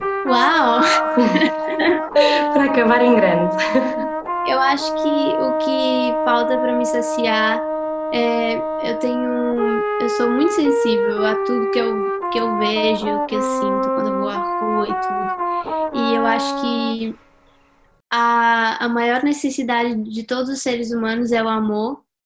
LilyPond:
\new Staff \with { instrumentName = "trombone" } { \time 4/4 \tempo 4 = 113 g'8 f'8 dis'2. | d'4 dis'2. | f'4 dis'2.~ | dis'1~ |
dis'2 gis'2 | ais'4 g'2 f'4 | dis'8 d'8 c'2 f'4 | fis'4 f'8 dis'8 cis'2 | }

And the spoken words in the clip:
Uau! para acabar em grande. Eu acho que o que falta para me saciar é eu tenho eu sou muito sensível a tudo que eu que eu vejo, que eu sinto quando eu vou à rua e tudo. E eu acho que a, a maior necessidade de todos os seres humanos é o amor